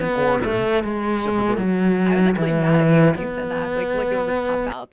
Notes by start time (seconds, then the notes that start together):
0.00 B3
0.44 A3
0.84 G#3
1.57 F#3
2.37 E3
3.15 B3